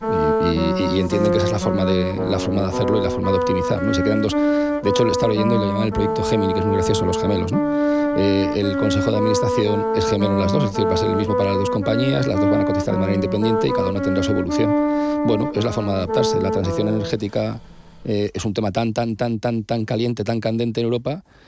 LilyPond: \new Staff \with { instrumentName = "bassoon" } { \time 4/4 \tempo 4 = 112 a4 fis4 f4 fis4 | fis,4 b,4 b4 cis'4 | d'4 b4 g4 a4~ | a2 d'2 |
cis'4 b4 a4 g4 | a4 b4 cis'4 d'4 | fis4 a8 b8 cis'4 d'4~ | d'4 gis4 a4 e4 | }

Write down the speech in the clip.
Y, entienden que esa es la forma de la forma de hacerlo y la forma de optimizar, ¿no? Y se quedan dos. De hecho, lo estaba leyendo y lo llaman el proyecto Gemini, que es muy gracioso, los gemelos, ¿no? Eh, el consejo de administración es gemelo en las dos, es decir, va a ser el mismo para las dos compañías, las dos van a cotizar de manera independiente y cada una tendrá su evolución. Bueno, es la forma de adaptarse. La transición energética eh, es un tema tan, tan, tan, tan, tan caliente, tan candente en Europa